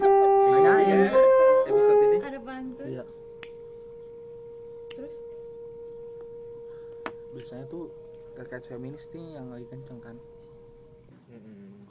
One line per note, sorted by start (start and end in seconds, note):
0.00 1.10 G4
1.11 1.67 C5
1.68 2.22 G#4
2.22 11.09 A#4